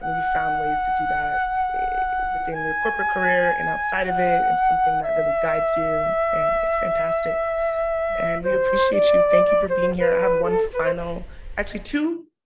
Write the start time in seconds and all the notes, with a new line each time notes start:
0.00 F#5
2.52 G#5
4.05 F#5
5.02 E5
8.43 C5
8.92 D5
9.69 C5
9.98 B4
10.43 A4
10.73 B4
10.83 C5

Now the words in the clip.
And you found ways to do that eh, within your corporate career and outside of it and something that really guides you. And it's fantastic. And we appreciate you. Thank you for being here. I have one final actually two